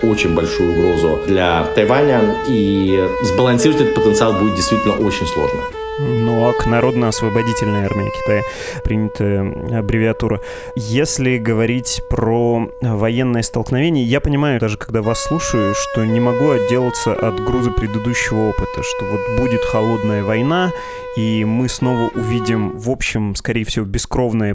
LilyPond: \new Staff \with { instrumentName = "violin" } { \time 4/4 \tempo 4 = 84 gis'2 a'2 | b'4 a'4 cis''4 b'4 | a'2 b'4 c''4 | b'1~ |
b'1~ | b'4 cis''4. b'4 ais'8 | fis'4 b'2.~ | b'2~ b'8 ais'8 fis'4 | }